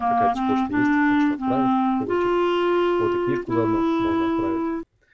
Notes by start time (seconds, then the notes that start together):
0.00 A#3
0.34 C4
0.69 D4
1.37 C4
2.06 F4
3.46 E4